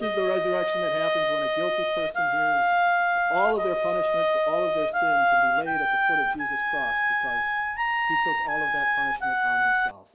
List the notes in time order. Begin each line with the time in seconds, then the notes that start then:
0.00 D#5
2.14 F5
3.56 D#5
4.92 F5
5.64 G5
6.38 G#5
7.76 A#5
8.47 G#5
9.20 F#5